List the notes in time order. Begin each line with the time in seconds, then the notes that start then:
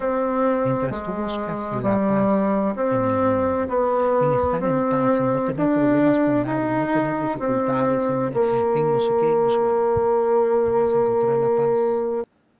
0.00 C4
0.90 G#3
1.82 G3
2.75 C4
3.68 B3
4.59 C4
5.57 D4
6.46 D#4
7.39 C4
8.33 A#3